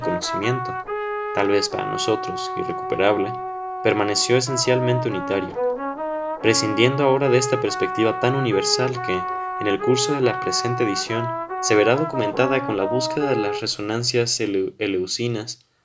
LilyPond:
\new Staff \with { instrumentName = "trombone" } { \time 4/4 \tempo 4 = 141 dis'8 e'8 fis'4 gis'2 | fis'1~ | fis'2~ fis'8 e'8 dis'4 | cis'4 b8 cis'8 dis'4 cis'4~ |
cis'4 gis'4 fis'2 | gis'4 fis'2 gis'4 | fis'2 e'4 fis'4 | e'8 dis'8 cis'4 dis'4 gis'4 | }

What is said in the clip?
conocimiento, tal vez para nosotros irrecuperable, permaneció esencialmente unitario, prescindiendo ahora de esta perspectiva tan universal que, en el curso de la presente edición, se verá documentada con la búsqueda de las resonancias eleusinas